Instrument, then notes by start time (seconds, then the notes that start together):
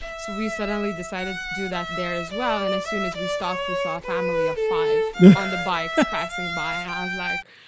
violin
0.01 E5
1.15 F#5
1.72 E5
2.30 D5
2.85 E5
3.14 D5
3.41 C#5
4.03 B4
4.55 A4
5.13 F5
5.73 E5
6.29 F5
6.87 G5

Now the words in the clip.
So we suddenly decided to do that there as well. And as soon as we stopped, we saw a family of five on the bikes passing by, and I was like,